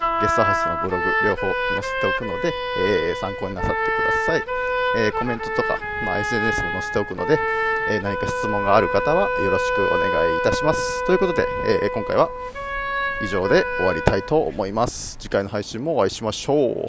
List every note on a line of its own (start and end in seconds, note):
0.00 0.89 E4
0.90 1.34 A4
1.37 1.81 B4
1.81 2.21 C5
2.21 3.55 B4
3.57 4.46 A4
4.46 5.12 B4
5.12 5.23 A4
5.25 5.36 G#4
5.38 5.80 A4
5.80 7.14 G#4
7.17 8.04 A4
8.04 12.52 B4
12.54 13.42 C#5
13.42 14.31 B4